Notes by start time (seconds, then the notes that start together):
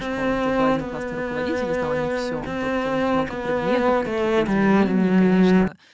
0.00 C4
0.80 B3
2.45 C4
3.28 B3
4.05 A3
4.46 G3
4.86 F#3